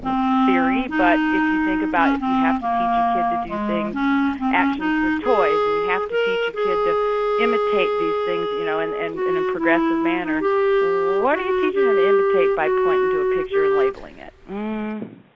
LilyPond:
\new Staff \with { instrumentName = "clarinet" } { \time 4/4 \tempo 4 = 138 c'2 dis'2~ | dis'8 cis'8 c'4 ais2 | gis4 cis'4 c'8 cis'8 dis'4 | gis'2 ais'4 gis'4~ |
gis'1~ | gis'4 fis'4 e'4. dis'8 | g'2 fis'4 g'4~ | g'4 fis'2 g'4 | }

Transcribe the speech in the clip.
theory. But if you think about if you have to teach a kid to do things, actions with toys, and you have to teach a kid to imitate these things, you know, and and in a progressive manner, what are you teaching them to imitate by pointing to a picture and labeling it? Mm,